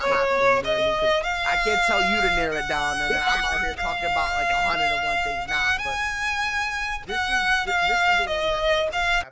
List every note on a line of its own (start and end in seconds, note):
0.00 0.62 C#5
0.64 1.23 D#5
1.23 2.48 F5
2.51 3.76 F#5
3.77 5.47 F5
5.47 5.78 F#5
5.78 7.03 G#5
7.08 7.66 F#5
7.66 8.26 F5
8.26 8.89 D#5
8.92 9.23 F5